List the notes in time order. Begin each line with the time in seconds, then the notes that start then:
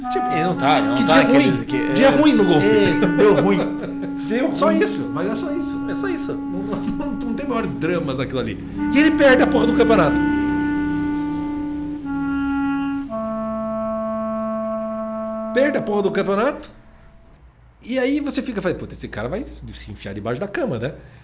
0.00 B3
0.53 C#4
1.67 D4
3.82 C#4
8.74 D4
12.00 C#4
13.07 A3